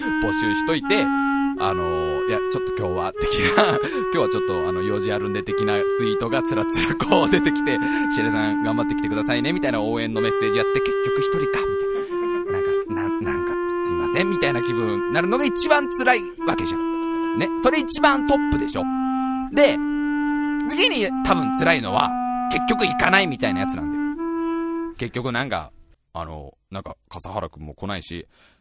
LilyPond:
\new Staff \with { instrumentName = "clarinet" } { \time 4/4 \tempo 4 = 77 dis'4 cis'4 fis'2 | gis'4 fis'2 g'4 | e'4 d'2.~ | d'4 g'2~ g'8 f'8 |
g'8 e'8 f'2.~ | f'4 e'2 d'4 | c'4 d'2 c'4 | b2 c'8 d'8 e'4 | }